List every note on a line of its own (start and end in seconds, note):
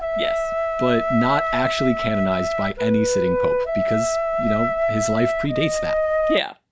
0.00 2.73 E5
2.76 3.65 B4
3.65 5.47 E5
5.47 6.38 D#5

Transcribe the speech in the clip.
yes. But not actually canonized by any sitting pope because, you know, his life predates that. Yeah.